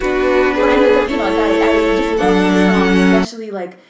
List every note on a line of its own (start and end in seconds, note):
0.00 1.05 B3
0.00 1.09 D4
0.00 0.55 F#4
0.00 1.07 B4
0.55 1.10 G#4
1.05 2.15 A3
1.05 2.18 E4
1.05 3.25 A4
1.05 2.16 C#5
2.17 3.25 F#3
2.17 2.72 D4
2.17 3.25 F#5
2.72 3.25 C#4